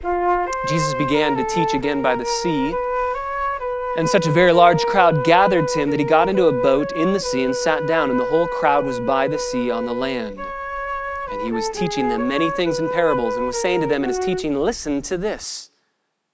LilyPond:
\new Staff \with { instrumentName = "flute" } { \time 4/4 \tempo 4 = 133 f'4 c''4. ais'8 a'4 | ais'2 b'4 cis''4 | b'2 ais'4 b'4~ | b'4 ais'4 b'4 cis''4 |
b'1~ | b'2. cis''4~ | cis''4 b'8 a'8 gis'4 cis''4 | b'2 ais'4 fis'4 | }